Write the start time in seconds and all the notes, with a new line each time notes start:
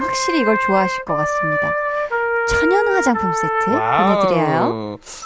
0.00 C5
1.08 D5
2.11 A#4
3.13 A4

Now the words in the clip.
확실히 이걸 좋아하실 것 같습니다. 천연 화장품 세트 wow. 보내드려요.